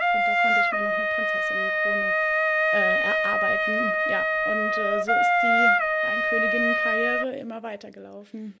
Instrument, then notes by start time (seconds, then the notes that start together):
trumpet
0.00 F5
0.72 D#5
5.07 F5
5.79 D#5